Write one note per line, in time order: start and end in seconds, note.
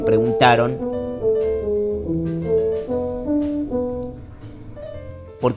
0.00 0.79 A3
0.79 1.20 B3
1.20 1.61 A3
1.61 2.02 G#3
2.05 2.44 E3
2.44 2.85 A3
2.87 3.25 B3
3.25 3.66 D4
3.70 4.11 B3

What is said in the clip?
preguntaron por